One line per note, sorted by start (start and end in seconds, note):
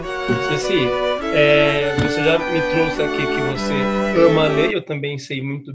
0.00 0.60 A#3
0.00 1.18 F#4
0.00 0.61 C#5
0.00 0.63 F#5
0.60 1.17 B3
0.60 1.20 B4
0.60 1.21 D5
1.17 1.76 C#4
1.17 1.79 E4
1.17 2.34 A4
1.17 1.80 E5
1.79 2.37 D4
1.79 4.15 D4
1.79 2.38 F#5
2.34 2.95 B3
2.34 2.93 B4
2.34 2.96 G5
2.95 3.55 A3
2.95 3.54 F#4
2.95 3.54 F#5
3.54 4.14 G3
3.54 4.15 B4
3.54 4.71 E5
4.15 4.71 A3
4.15 4.71 C#4
4.15 4.45 A4
4.45 4.71 G4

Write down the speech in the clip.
Ceci, é, você já me trouxe aqui que você ama ler, eu também sei muito